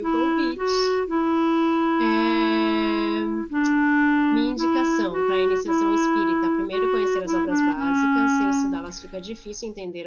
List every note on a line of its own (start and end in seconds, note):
0.00 0.54 E4
0.56 1.07 F#4
1.07 3.48 E4
3.49 4.55 D4
4.55 5.09 E4
5.10 5.64 F#4
5.64 6.69 E4
6.69 7.22 F#4
7.24 7.47 E4
7.47 7.74 D4
7.75 8.82 C#4